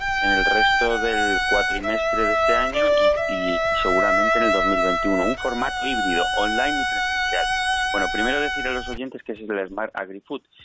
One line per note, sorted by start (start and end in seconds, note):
0.00 0.89 G5
0.89 1.79 F#5
1.83 2.72 E5
2.73 3.17 D5
3.17 5.36 E5
5.36 8.95 F#5